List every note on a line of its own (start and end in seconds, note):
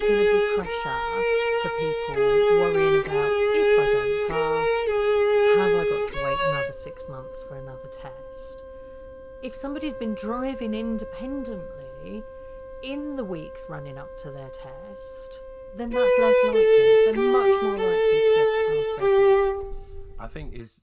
0.00 0.60 G#4
0.65 2.14 A#4
2.14 2.74 G#4
2.74 3.05 G4
3.08 4.30 G#4
4.32 4.86 A#4
4.86 6.09 G#4
6.12 6.71 C#5
6.71 15.89 C5
15.92 16.52 B4
16.52 17.14 A4
17.15 17.76 G4
17.77 18.99 A4
18.99 19.60 G4